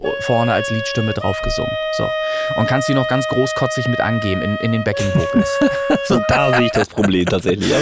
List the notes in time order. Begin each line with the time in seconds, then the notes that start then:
0.03 C#5
1.19 D#5
4.91 C#5
6.12 D#5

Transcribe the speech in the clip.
vorne als Liedstimme drauf gesungen. So. Und kannst die noch ganz großkotzig mit angeben in, in den Backing Vocals. so, da sehe ich das Problem tatsächlich.